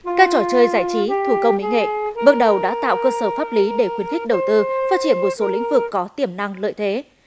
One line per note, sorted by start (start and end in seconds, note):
0.03 1.06 F4
1.06 1.59 G4
1.59 2.12 G#4
2.14 4.29 A#4
4.29 5.36 C5
5.37 5.90 A#4